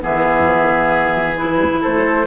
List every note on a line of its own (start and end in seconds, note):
0.00 1.82 E3
0.00 1.35 B3
0.00 1.81 G#4
0.00 1.36 E5
1.36 2.26 E4
1.36 1.82 B4
1.81 2.26 A3
1.81 2.26 A4
1.81 2.26 C5